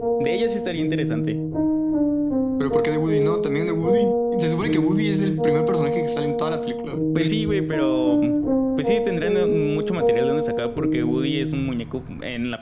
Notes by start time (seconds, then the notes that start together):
0.00 A#3
0.74 D#3
1.54 D#4
1.92 D4
2.30 C4
2.70 A#3
3.06 G#3
3.84 A#3
4.61 D#3
5.37 A#3
6.92 D#3
7.71 D#4
8.04 D4
8.46 C4
8.84 A#3
9.20 G#3
9.98 A#3
10.76 D#3